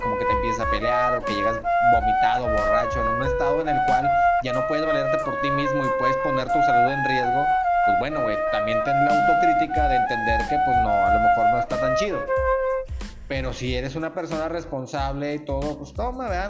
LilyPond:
\new Staff \with { instrumentName = "flute" } { \time 4/4 \tempo 4 = 149 b'4. cis''8 dis''4 cis''4 | f''4 fis''4 dis''4 cis''4 | b'4 fis''4 f''4 dis''4~ | dis''4 cis''4 c''2 |
f''4 gis''4 fis''4 f''4 | dis''2 f''2 | fis''4 gis''4 fis''4 f''4~ | f''4 dis''4 cis''8 c''4. | }